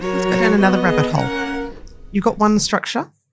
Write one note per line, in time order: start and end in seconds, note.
0.00 0.55 F#3
0.00 0.57 F#4
0.00 0.57 A#4
0.00 0.56 C#5
0.55 1.11 B3
0.55 1.13 B3
0.55 0.83 F#4
0.55 1.14 D#5
0.83 1.11 G#4
1.13 1.71 A#3
1.13 1.69 C#4
1.13 1.71 A#4
1.13 1.71 F#5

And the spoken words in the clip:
Let's go down another rabbit hole you've got one structure,